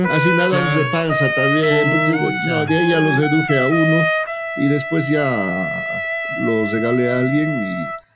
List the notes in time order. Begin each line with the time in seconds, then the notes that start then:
0.03 B4
0.51 C#5
1.08 D#5
1.61 E5
2.13 F#5
2.67 G#5
3.21 F#5
3.48 E5
3.71 D#5
4.26 E5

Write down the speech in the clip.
así nada Claro. de panza también. Pucha. No, de ahí ya los deduje a uno y después ya los regalé a alguien y